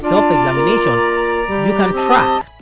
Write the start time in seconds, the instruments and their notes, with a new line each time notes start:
0.00 bassoon D4, clarinet F4, oboe D5, flute A5
0.49 bassoon A#3, flute A#5
1.47 bassoon G3, clarinet G4
1.91 bassoon C4, oboe D#5, flute A5